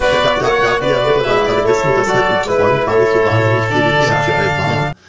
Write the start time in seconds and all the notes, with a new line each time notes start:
0.00 B3 F#4 B4 D5
0.42 A#3 C#5 F#5
0.80 B3 B4 D5
1.03 A3
1.23 G#3 E4 E5
1.45 D5
1.63 A3 A4 C#5
1.85 G3
2.05 F#3 F#4 D5
2.43 G#3 E4 B4
2.86 A3 A4 C#5
3.30 A2
3.69 D3 D4 D5
4.11 F5